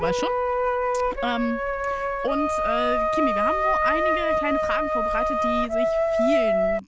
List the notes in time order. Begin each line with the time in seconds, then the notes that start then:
0.00 B4
1.15 C#5
2.27 D#5
5.68 E5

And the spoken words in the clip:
weißt schon. Ähm, und äh, Kimi, wir haben so einige kleine Fragen vorbereitet, die sich vielen,